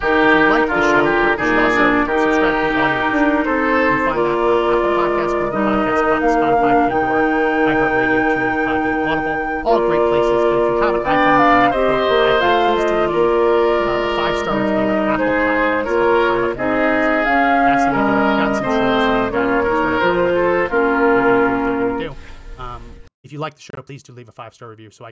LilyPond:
<<
  \new Staff \with { instrumentName = "flute" } { \time 4/4 \tempo 4 = 87 ais'2 d''4 ais'4~ | ais'4 c''4 d''2 | dis''4 f''4 g''2~ | g''2 d''2 |
g''8 f''8 dis''4 f''8 dis''8 d''4~ | d''4 dis''4 c''4 cis''4 | dis''4 f''4 dis''2 | cis''4 c''4 ais'2 | }
  \new Staff \with { instrumentName = "oboe" } { \time 4/4 g'4 f'8 g'8 gis'4 g'4~ | g'4 a'4 ais'2~ | ais'1~ | ais'1 |
d''4 c''2 ais'4~ | ais'2 gis'4 ais'4 | gis'2 ais'4 c''4 | f'8 ais'4 a'8 f'2 | }
  \new Staff \with { instrumentName = "clarinet" } { \time 4/4 dis'4 f'4 dis'8 d'8 dis'4~ | dis'2 f'2 | dis'4. d'8 dis'2~ | dis'2 f'2 |
d'4 g'4 f'2~ | f'4 dis'2 f'4 | dis'4 cis'2 c'4 | cis'8 dis'8 f'4 cis'2 | }
  \new Staff \with { instrumentName = "bassoon" } { \time 4/4 dis4 d4 ais,4 dis4 | dis'8 d'8 c'4 ais4 gis4 | g8 dis8 ais4 dis2~ | dis2 ais2 |
b4 c'8 ais8 a4 ais4 | gis4 g4 gis4 ais4 | c'4 cis'4 g4 a4 | ais4 f4 ais2 | }
>>